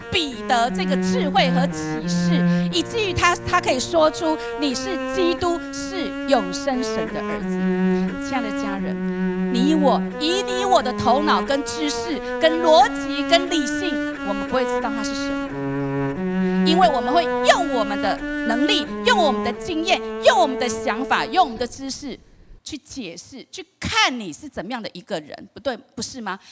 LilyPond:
\new Staff \with { instrumentName = "cello" } { \time 4/4 \tempo 4 = 89 ais8 gis8 fis4 f8 dis8 f4 | ais,2 ais4 c'4 | cis'2 a8 gis8 fis4 | cis'4 fis2 b4 |
gis4 ais4 b4 cis'4 | d'4 cis'8 b8 cis'4 cis4 | fis4 b4 cis'4 d'4 | gis4 a2. | }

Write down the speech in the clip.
彼得这个智慧和启示，以至于他他可以说出你是基督，是永生神的儿子。亲爱的家人，你我以你我的头脑、跟知识、跟逻辑、跟理性，我们不会知道他是神的，因为我们会用我们的能力、用我们的经验、用我们的想法、用我们的知识去解释、去看你是怎么样的一个人，不对，不是吗？